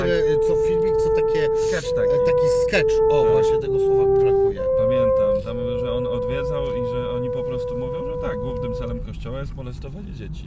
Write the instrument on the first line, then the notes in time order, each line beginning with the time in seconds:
horn
0.00 A4
1.82 B4
2.72 A4
3.62 G4
4.55 C5
5.43 B4